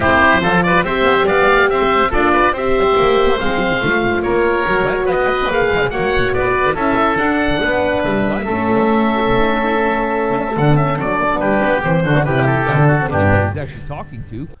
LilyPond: <<
  \new Staff \with { instrumentName = "oboe" } { \time 4/4 \tempo 4 = 142 c''4. d''8 e''4 f''4 | e''4 d''4 e''2 | f''2 cis''2 | dis''4 f''4 fis''4 d''4 |
e''4 fis''2 e''4~ | e''1~ | e''4 fis''8 e''8 d''4 b'4 | c''4 b'8 a'4. g'4 | }
  \new Staff \with { instrumentName = "oboe" } { \time 4/4 g'4 a'8 b'8 c''4 d''4 | c''4 a'8 b'8 c''2~ | c''2 ais'2 | b'2 cis''4 b'4 |
a'2 b'2 | a'1~ | a'2. g'4~ | g'8 fis'8 g'4. fis'8 d'4 | }
  \new Staff \with { instrumentName = "horn" } { \time 4/4 e'4 f'4 g'2~ | g'4 f'4 g'2 | c'4 f'2 fis'4~ | fis'4 gis'4 fis'2 |
e'4 d'2. | cis'1~ | cis'4 d'8 cis'8 d'2 | c'8 d'8 e'4 d'8. c'16 b4 | }
  \new Staff \with { instrumentName = "double bass" } { \time 4/4 c'4 f4 c'4 b4 | c'4 d'4 c'4 ais4 | gis4 a4 ais4 fis4 | b4 ais8 gis8 ais4 b4 |
cis'4 d'4 b4 g4 | a1~ | a4 d4 fis4 g8 b8 | e8 d8 c4 d4 g,4 | }
>>